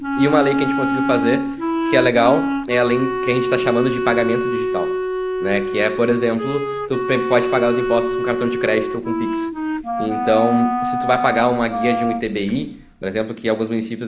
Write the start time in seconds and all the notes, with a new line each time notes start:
0.00 C#4
1.57 E4
2.12 C#4
2.67 F#4
6.35 G#4
6.89 F#4
9.01 E4
9.52 D#4
9.83 A#3
10.06 B3
11.68 A#3